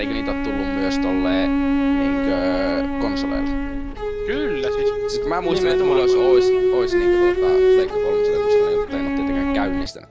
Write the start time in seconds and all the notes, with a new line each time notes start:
0.00 C#4
3.96 G#4
5.43 F#4
6.89 F4
7.35 F#4
7.89 G#4
8.88 C#4